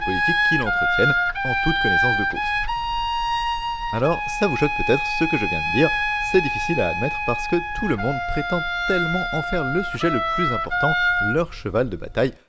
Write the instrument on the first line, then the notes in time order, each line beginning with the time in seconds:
oboe
0.00 G#5
0.65 F5
1.34 G5
2.34 G#5
2.67 A#5
4.04 G#5
7.97 F5
9.99 E5
10.70 F5